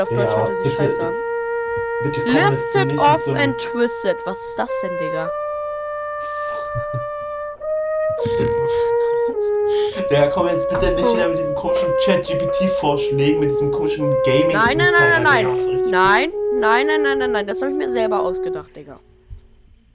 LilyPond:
\new Staff \with { instrumentName = "horn" } { \time 4/4 \tempo 4 = 103 ais'1~ | ais'1 | c''4 d''2.~ | d''4 dis''4 ais'2 |
gis'4 cis''2. | c''4 cis''4 gis'2 | c''4 gis'4 fis'2 | gis'2 fis'2 | }